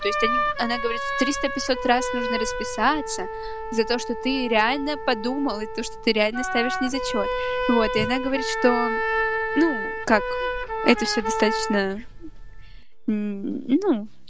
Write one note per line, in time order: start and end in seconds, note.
0.00 0.55 D5
0.55 1.70 C#5
1.72 2.86 B4
2.86 6.32 A4
6.32 6.90 F#4
6.92 8.33 B4
8.33 10.06 A4
10.09 10.66 B4
10.68 10.95 A4
10.95 11.23 G#4
11.23 11.80 A4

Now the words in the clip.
То есть они, она говорит, 300-500 раз нужно расписаться за то, что ты реально подумал, и то, что ты реально ставишь незачет. Вот, и она говорит, что, ну, как, это все достаточно, ну,